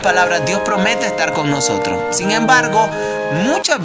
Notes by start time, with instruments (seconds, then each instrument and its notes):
0.00 tuba G#3, trombone D#4, horn C5, trumpet G#5
0.73 trumpet F5
1.44 tuba A#3, trombone D4, horn A#4
2.20 tuba D#3, trombone D#4, trumpet G5
2.91 tuba G#3, horn C5, trumpet G#5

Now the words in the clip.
palabras, Dios promete estar con nosotros. Sin embargo, muchas